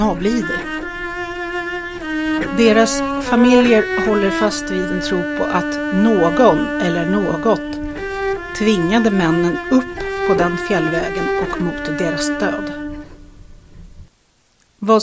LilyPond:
\new Staff \with { instrumentName = "cello" } { \time 4/4 \tempo 4 = 147 cis'8 dis'8 f'8 dis'8 f'2~ | f'4 dis'4 cis'2 | b4 fis'4 e'4 d'4~ | d'1~ |
d'2.~ d'8 g'8~ | g'8 f'2.~ f'8~ | f'8 g'4 f'4. g'4 | f'16 dis'16 d'2.~ d'8 | }